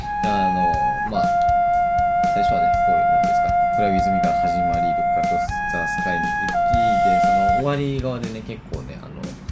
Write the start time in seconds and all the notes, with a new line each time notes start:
0.00 G#5
1.13 F5
5.47 G#5
6.53 F5